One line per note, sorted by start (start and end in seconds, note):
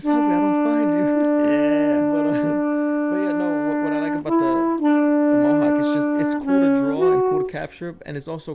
0.00 4.23 D4
4.25 4.79 E4
4.79 6.42 D4
6.42 6.97 C#4
6.97 7.51 F#4